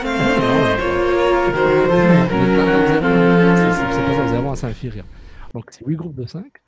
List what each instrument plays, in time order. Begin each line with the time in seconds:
0.00 cello A3, viola C4, oboe C5, violin F5
0.40 violin D#5
0.79 cello A#3, viola F4, violin C#5
1.16 oboe A#4
1.52 cello D#3, viola F#4, violin C5
1.88 cello F3, viola F4, oboe A4
2.08 viola D#4
2.28 cello F#3, viola C#4, violin A#4, oboe A#4
2.65 cello D#3, oboe F#4
3.00 cello F3, viola C4, oboe F4, violin A4
3.40 viola C#4
3.58 viola D#4
3.74 cello A#2, viola C#4, violin A#4